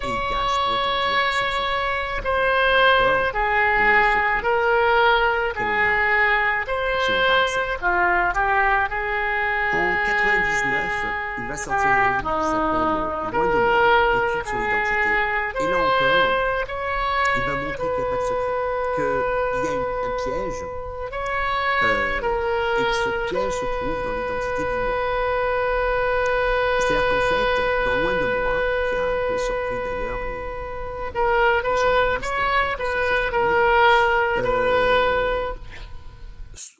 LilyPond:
\new Staff \with { instrumentName = "oboe" } { \time 4/4 \tempo 4 = 54 cis''2 c''4 gis'4 | ais'4 gis'4 c''4 f'8 g'8 | gis'2~ gis'8 g'8 dis'4 | ais'4 gis'4 c''4 cis''4 |
b'2. cis''4 | ais'4 b'2.~ | b'1 | ais'8 b'8 cis''8 b'8 ais'4 b'4 | }